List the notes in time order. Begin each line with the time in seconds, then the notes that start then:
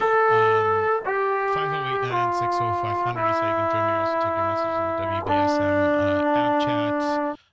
0.00 A4
1.05 G4
2.11 F4
3.15 E4
5.27 D4